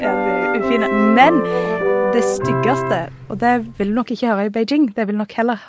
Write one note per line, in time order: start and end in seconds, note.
0.00 0.60 B3
0.00 0.59 D4
0.00 1.20 G4
0.00 0.59 F5
0.59 1.48 C4
0.59 1.19 C4
0.59 1.19 E5
1.19 1.78 F3
1.19 1.81 A4
1.19 2.38 D5
1.48 1.63 B3
1.65 1.80 A3
1.78 2.38 G3
1.78 2.40 B3
1.78 3.01 G4
2.40 3.01 C3
2.40 3.00 E4
2.40 2.99 C5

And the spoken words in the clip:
Ja, det blir ufine. Men det styggeste, og det vil du nok ikke høre i Beijing, det vil nok heller